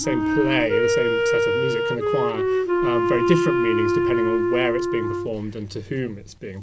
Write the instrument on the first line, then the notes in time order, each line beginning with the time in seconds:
clarinet
0.00 D#4
0.66 A#4
1.98 G#4
2.33 F#4
2.65 F4